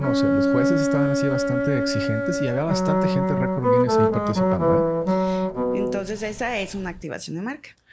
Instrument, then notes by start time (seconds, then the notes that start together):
bassoon
0.00 C#4
2.67 F#3
3.61 B3
3.86 A3
4.10 G#3
4.34 F#3
4.57 E3
5.05 F#3
5.52 B2